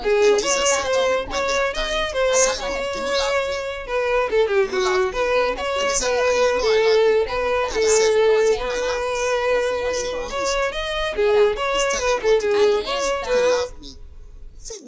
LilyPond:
\new Staff \with { instrumentName = "violin" } { \time 4/4 \tempo 4 = 140 gis'4 cis''4 c''4 cis''4 | dis''4 c''4 cis''2~ | cis''4 b'4 a'8 g'8 fis'4 | b'4 cis''4 b'4. a'8~ |
a'4 b'4 a'2 | b'1 | cis''4 dis''4 gis'4 cis''4 | b'8 a'8 gis'4 cis''4 b'4 | }